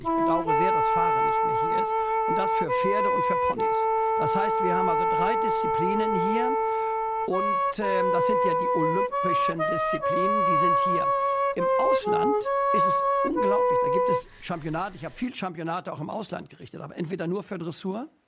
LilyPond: \new Staff \with { instrumentName = "saxophone" } { \time 4/4 \tempo 4 = 135 e'4 a'2.~ | a'2 b'2 | a'1~ | a'1~ |
a'8 cis''4 b'2~ b'8~ | b'8 cis''4 dis''4 cis''4.~ | cis''2 c''4 gis'4 | cis''2 b'2 | }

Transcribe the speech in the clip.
Ich bedauere sehr, dass Fahren nicht mehr hier ist. Und das für Pferde und für Ponys. Das heißt, wir haben also drei Disziplinen hier. Und ähm, das sind ja die olympischen Disziplinen, die sind hier. Im Ausland ist es unglaublich. Da gibt es Championate. Ich habe viel Championate auch im Ausland gerichtet, aber entweder nur für Dressur